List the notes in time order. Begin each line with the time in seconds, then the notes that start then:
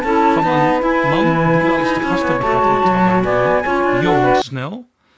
0.00 C#4 E4 A4 A5
0.42 B3 D#4 B4
0.80 E4 G#5
1.23 E3
1.61 E4
1.82 D#4
2.03 C#4 C#5
2.21 B3
2.41 A3 F#4 A5
2.61 G#3
2.84 F#3
3.23 B3 D5 G#5
3.62 C#4 F4 C#5
3.83 D4
4.01 F#4 A4 F#5
4.21 B4